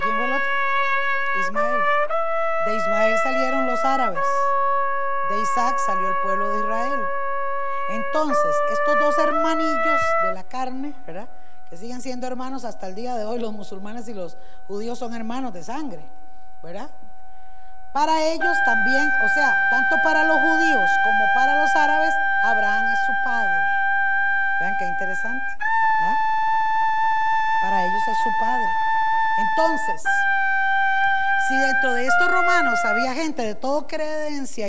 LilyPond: \new Staff \with { instrumentName = "trumpet" } { \time 4/4 \tempo 4 = 58 cis''4. d''8 e''2 | cis''1 | d''4 e''4 fis''2~ | fis''1~ |
fis''4.~ fis''16 g''2~ g''16~ | g''1~ | g''8. a''2.~ a''16~ | a''4 g''2 f''4 | }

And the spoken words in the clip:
quién fue el otro? Ismael. De Ismael salieron los árabes, de Isaac salió el pueblo de Israel. Entonces, estos dos hermanillos de la carne, ¿verdad? Que siguen siendo hermanos hasta el día de hoy, los musulmanes y los judíos son hermanos de sangre, ¿verdad? Para ellos también, o sea, tanto para los judíos como para los árabes, Abraham es su padre. Vean qué interesante. ¿verdad? Para ellos es su padre. Entonces, si dentro de estos romanos había gente de todo creencia